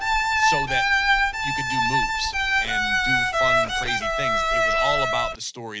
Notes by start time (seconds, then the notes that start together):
0.00 A5
0.67 G5
1.32 A5
2.32 G5
2.67 F#5
3.32 E5
3.68 F#5
3.86 G5
4.01 E5